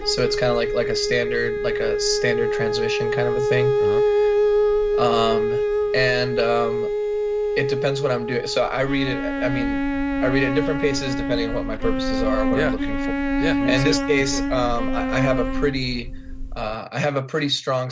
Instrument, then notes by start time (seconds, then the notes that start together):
viola
0.00 G#4
8.84 C#4
11.80 C4
12.77 C#4
14.76 C4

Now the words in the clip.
So it's kind of like like a standard like a standard transmission kind of a thing. Uh-huh. Um, and um, it depends what I'm doing. So I read it. I mean, I read at different paces depending on what my purposes are, what Yeah. I'm looking for. Yeah. in this case, um, I, I have a pretty, uh, I have a pretty strong.